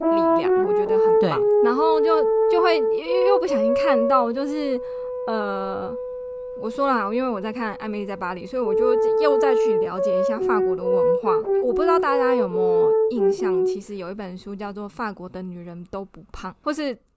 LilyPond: \new Staff \with { instrumentName = "horn" } { \time 4/4 \tempo 4 = 139 e'4 fis'8 gis'8 a'4 gis'4 | a'2. b'4 | cis''2 b'2~ | b'1~ |
b'1 | a'2. cis''4 | fis'4 b'4 a'8 g'8 fis'4 | b'4 a'4. g'8 fis'4 | }